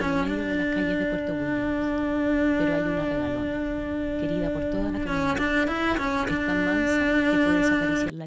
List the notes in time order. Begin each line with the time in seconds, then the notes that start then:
0.00 C#4
0.28 D4
5.07 C#4
5.38 D4
5.67 E4
5.97 C#4
6.28 D4